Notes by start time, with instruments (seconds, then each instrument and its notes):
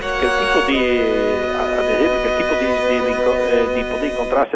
0.00 cello A#3, viola F#4, violin C#5 F#5
0.71 cello B3, violin B4 D#5